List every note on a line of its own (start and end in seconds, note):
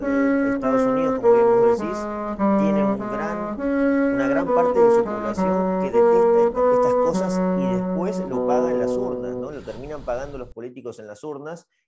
0.00 0.59 C#4
0.61 1.20 C4
1.22 1.77 A#3
1.77 2.36 G#3
2.37 2.97 G3
2.98 3.56 G#3
3.56 4.45 C#4
4.45 4.74 B3
4.74 5.03 A#3
5.04 5.34 G#3
5.36 5.91 F#3
5.91 6.51 A#3
6.53 7.12 B3
7.12 8.28 F#3
8.28 9.47 B2